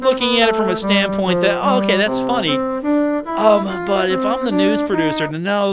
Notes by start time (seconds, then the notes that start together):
0.01 C4
0.19 B3
0.39 A3
0.81 G3
1.25 F3
1.61 G3
2.04 C3
2.45 C4
2.82 D4
3.25 E4
3.68 F4
4.08 C4
4.49 D4
4.91 D#4